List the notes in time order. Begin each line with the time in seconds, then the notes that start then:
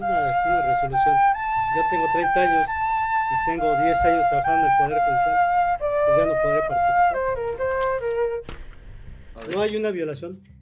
0.00 F5
0.92 G5
1.33 A5
2.22 G5
2.66 A5
3.57 F5
4.43 G5
4.90 F5
5.79 D5
6.24 D#5
6.69 F5
7.13 C5
7.35 A#4
7.58 C5
7.99 A#4